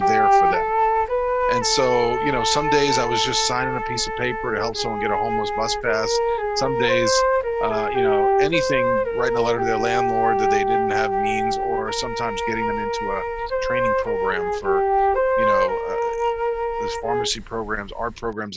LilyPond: \new Staff \with { instrumentName = "flute" } { \time 4/4 \tempo 4 = 111 g'4 a'4 b'4 a'4~ | a'1~ | a'8. gis'2 ais'4 gis'16~ | gis'16 ais'8 c''4 ais'8 gis'8 g'4 c''16~ |
c''8. ais'4 g'2~ g'16~ | g'2 ais'2~ | ais'4 c''4 ais'8 gis'8 g'4 | c''4 ais'2~ ais'8 gis'8 | }